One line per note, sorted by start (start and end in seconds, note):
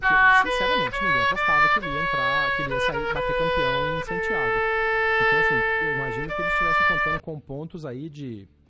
0.02 0.44 F#4
0.44 0.90 B4
0.91 1.35 C#5
1.35 1.80 D5
1.81 2.69 C#5
2.69 2.92 B4
2.93 3.15 A#4
3.15 4.05 B4
4.07 6.28 A4
6.28 7.19 D5